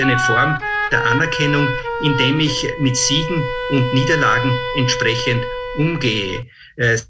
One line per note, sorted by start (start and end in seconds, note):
0.00 0.59 F#4
0.60 0.90 G#4
0.90 1.21 A#4
1.22 1.83 B4
1.83 2.44 A#4
2.45 6.43 B4